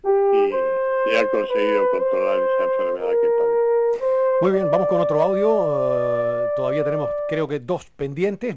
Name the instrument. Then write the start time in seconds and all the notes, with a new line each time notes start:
horn
0.03 G4
0.50 C5
1.48 B4
1.98 C5
3.00 A#4
4.00 C5
4.51 D5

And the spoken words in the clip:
y, ha conseguido controlar esa enfermedad que padece. Muy bien, vamos con otro audio. Eh, todavía tenemos, creo que dos pendientes.